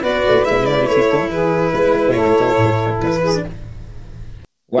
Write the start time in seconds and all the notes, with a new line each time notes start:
0.00 B3 F#4 B4 D5
0.26 A3
0.43 G#3 E4 E5
0.65 D5
0.86 A3 C#5
1.07 A4
1.29 E3 G#4 B4
1.71 G#3 B4
2.11 A3 A4 C#5
2.56 A2
2.98 E3 B4
3.22 G#4
3.34 D4